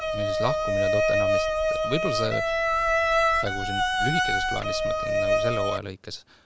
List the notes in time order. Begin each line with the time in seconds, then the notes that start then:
0.00 D#5
2.30 E5
3.46 F#5
4.63 D#5